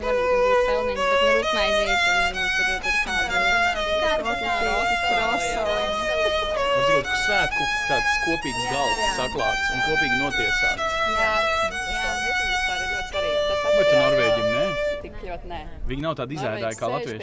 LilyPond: \new Staff \with { instrumentName = "violin" } { \time 4/4 \tempo 4 = 128 b'2 cis''4 dis''4 | f''4 fis''4 gis''8 fis''8 f''4 | dis''4 f''2. | dis''2 cis''4 fis''4 |
gis''2 ais''2 | g''2 fis''4 e''4~ | e''4 fis''2. | d''1 | }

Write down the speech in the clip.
Nu, varbūt ne gluži pelniņas, bet nu, rūpmaizīt un, un, un tur ir kādu rosoliņu. Var sakot, ka svētku tāds kopīgs jā, galds jā. saklāts un kopīgi notiesāts. Jā. Tas Latvijam vispār ir ļoti svarīgi. Tas Vai tu Norvēģim nē? Tik ļoti nē. Viņi nav tādi izēdāji kā latvieši.